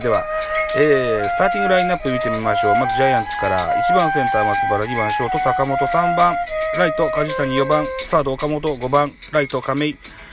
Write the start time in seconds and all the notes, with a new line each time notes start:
0.00 D#5
1.17 F5
1.99 D#5
2.42 F5
2.82 G5
3.23 G#5
3.66 F5
3.99 G5
4.85 G#5
5.25 F#5
5.66 F5
6.47 D#5
7.27 C5